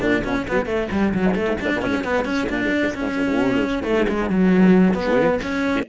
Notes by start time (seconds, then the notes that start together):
0.00 D4
0.24 C#4
0.47 B3
0.65 A3
0.91 G3
1.14 F#3
1.34 A3
1.60 D4
1.81 C#4
2.04 B3
2.25 C#4
2.49 D4
2.94 C#4
3.83 A3
4.08 G#3
4.29 F#3
4.94 B3
5.42 C#4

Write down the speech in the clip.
euh, dans le truc. Alors donc d'abord il y a le traditionnel qu'est-ce qu'un jeu de rôle, euh, ce que vous avez besoin pour euh, pour jouer, mais